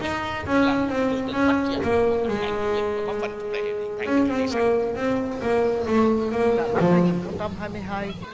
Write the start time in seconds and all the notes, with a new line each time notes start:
0.00 D#4
0.46 C#4
0.89 C4
1.32 C#4
1.83 A#3
2.28 G#3
4.06 C#4
4.28 C4
4.51 A#3
4.95 C4
5.41 A#3
5.87 A3
6.31 A#3
6.79 F3